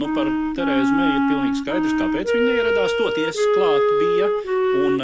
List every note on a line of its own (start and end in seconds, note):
0.00 0.55 D#4
0.55 1.65 C#4
1.65 2.21 D#4
2.23 3.34 A#4
3.34 4.44 G#4
4.44 4.99 F#4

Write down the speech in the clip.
Nu, par Terēzu Mēju ir pilnīgi skaidrs, kāpēc viņa neieradās. Toties klāt bija un